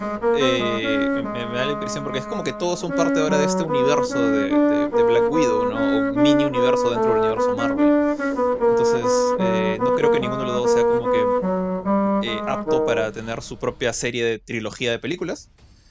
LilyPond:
\new Staff \with { instrumentName = "bassoon" } { \time 4/4 \tempo 4 = 147 gis8 ais8 c'8 gis8 cis'4 gis4~ | gis2. cis'4 | fis4 b4 cis'4 d'4 | ais4 b4 cis'4 d'4 |
b4 a4 b8 cis'8 d'4 | cis'8 b8 ais4 b4 fis4 | b8 ais8 gis4 ais4 b4 | fis4 g4 gis4 dis4 | }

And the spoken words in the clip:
Eh, me, da la impresión porque es como que todos son parte ahora de este universo de, de Black Widow, ¿no? O mini universo dentro del universo Marvel. Entonces, eh, no creo que ninguno de los dos sea como que eh, apto para tener su propia serie de trilogía de películas.